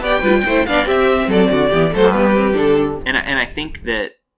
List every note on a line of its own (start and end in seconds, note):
0.00 0.21 B3
0.00 0.22 G4
0.00 0.20 D5
0.00 0.65 G5
0.20 0.43 G3
0.20 0.43 F4
0.20 0.41 B4
0.45 0.66 A3
0.45 0.67 E4
0.45 0.67 C5
0.65 0.86 B3
0.65 0.85 D4
0.65 0.85 D5
0.65 0.87 F5
0.85 1.69 C4
0.85 1.27 C4
0.85 1.27 G4
0.85 1.30 E5
1.27 1.48 F#3
1.27 1.50 A4
1.27 1.94 D5
1.50 1.71 D3
1.50 1.69 F#4
1.69 1.94 E3
1.69 1.90 B3
1.69 1.90 G4
1.90 2.11 F#3
1.90 2.12 A3
1.90 2.14 A4
1.90 2.12 C5
2.11 2.53 G3
2.11 2.34 B3
2.11 3.00 G4
2.11 2.54 B4
2.34 2.53 C4
2.53 2.99 D3
2.53 2.95 D4
2.53 2.98 A4